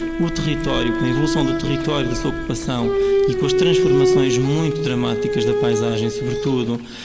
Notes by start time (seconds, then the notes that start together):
0.00 E4
2.79 G4
3.32 F#4
4.44 G#4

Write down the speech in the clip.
o território, com a evolução do território, da sua ocupação e com as transformações muito dramáticas da paisagem, sobretudo